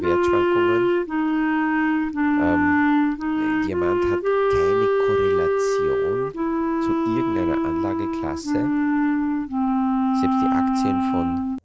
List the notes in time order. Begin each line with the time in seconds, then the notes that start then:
0.00 F4
1.06 D#4
2.11 D4
3.17 D#4
3.69 F4
4.22 G4
6.33 E4
8.42 D4
9.48 C4